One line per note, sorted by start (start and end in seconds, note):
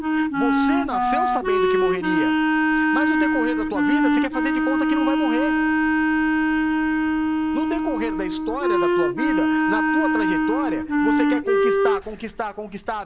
0.00 0.29 D#4
0.29 0.86 C#4
0.87 1.42 B3
1.42 1.99 F#4
1.99 3.70 D#4
3.71 4.29 D4
4.29 8.58 D#4
8.59 9.14 F4
9.14 10.85 D#4
10.86 11.43 D4
11.44 12.01 G4